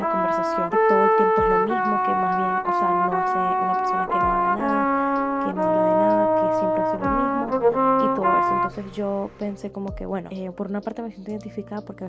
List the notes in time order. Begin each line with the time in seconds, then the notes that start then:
0.00 E4
0.71 A4
1.69 F#4
2.65 F4
3.11 F#4
4.10 F4
4.59 C#4
5.55 D#4
6.99 C#4
7.48 C4
7.59 A#3
7.72 C4
8.22 F4